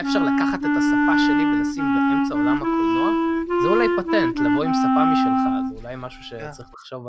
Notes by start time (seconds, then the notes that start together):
0.00 C#4
0.60 D4
1.74 C#4
2.31 D4
2.60 E4
3.46 F4
4.04 E4
4.33 D4
4.60 C4